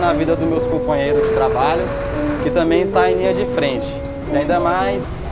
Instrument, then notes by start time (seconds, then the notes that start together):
tuba
0.03 D4
0.26 C#4
0.54 B3
1.05 A3
1.60 B3
1.85 C#4
2.12 D4
2.38 B3
2.67 G3
2.92 A3
3.22 B3
3.73 C#4
4.28 D4
4.52 C#4
4.79 B3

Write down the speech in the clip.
na vida dos meus companheiros de trabalho, que também está em linha de frente. E ainda mais